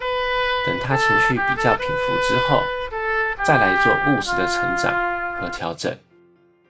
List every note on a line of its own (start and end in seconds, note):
0.00 0.87 B4
0.89 1.34 A4
1.36 1.55 G4
1.55 1.78 A4
1.78 2.90 B4
2.91 3.36 A4
3.37 4.25 G4
4.25 5.59 F4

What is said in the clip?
等他情绪比较平复之后，再来做务实的成长和调整。